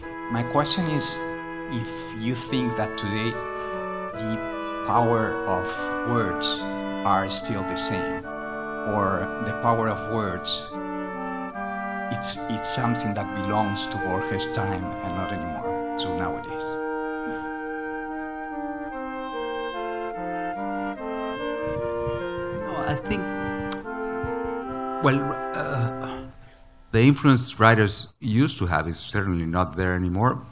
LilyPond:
<<
  \new Staff \with { instrumentName = "flute" } { \time 4/4 \tempo 4 = 73 b'2. cis''4 | d''4 e''8 d''8 cis''4 d''4 | e''2 d''2~ | d''2. f''4 |
g''2 f''2 | g''1 | f''4. dis''8 d''4 c''4 | ais'4 a'4 g'2 | }
  \new Staff \with { instrumentName = "oboe" } { \time 4/4 gis'2. a'4~ | a'4 b'4 fis'2 | b'4 a'4 fis'2~ | fis'4 a'4 g'4 a'4 |
c''4 g'4 c''4 ais'4~ | ais'2. c''4~ | c''8 a'8 ais'8 c''4 ais'4 a'8 | g'4 f'4 e'2 | }
  \new Staff \with { instrumentName = "clarinet" } { \time 4/4 e'1 | fis'4 e'2 d'4~ | d'4 cis'4 a2~ | a4 d'8 c'8 ais4 d'4 |
dis'2. d'4 | dis'1 | f'8 dis'8 d'8 c'8 d'16 dis'16 f'4 dis'8 | d'4 c'2. | }
  \new Staff \with { instrumentName = "bassoon" } { \time 4/4 e2. a4 | gis8 fis8 gis4 ais4 b8 a8 | g4 a4 d2~ | d4 fis4 g4 d'4 |
c'4 ais4 gis4 ais4 | dis2 dis'8 d'8 c'8 ais8 | a8 f8 g8 a8 ais4 f4 | g4 a8 ais8 c'2 | }
>>